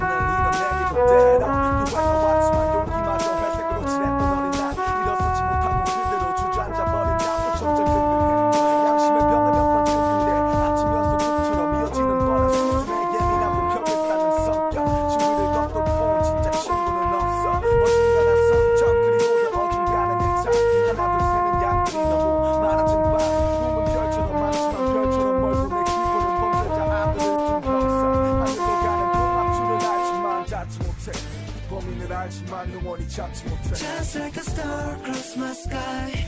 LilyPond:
\new Staff \with { instrumentName = "trombone" } { \time 4/4 \tempo 4 = 63 fis'4 b8 cis'8 dis'4 e'4 | cis'4 fis'2 e'4 | d'1~ | d'8 c'4 f'4 dis'4 d'8~ |
d'8 dis'4 f'4 ais'4.~ | ais'8 f'4 ais'8 f'4 dis'4~ | dis'4. d'8 c'4 f'4 | dis'8 d'8 c'4 f'2 | }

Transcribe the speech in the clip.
늘 이뤄내기도 때로. 기회가 왔지만 용기마저 회색으로 칠했던 어린 난 일어서지 못하고 그대로 주저앉아 버린 나도 전전긍긍해. 양심의 병에 몇번 끙끙대 아침 연속 끝처럼 이어지는 뻔한 수순에 예민하고 벽을 쌓는 성격. 주위를 겉돌 뿐 진짜 친구는 없어. 어중간한 성적 그리고 더 어중간한 일탈. 하나 둘 셋은 양들이 너무 많아진 밤 꿈은 별처럼 많지만 별처럼 멀고 내 기분은 범죄자 아들을 둔 형사 하늘로 가는 통합줄을 알지만 닿지 못해 범인을 알지만 영원히 잡지 못해 Just like a star across my sky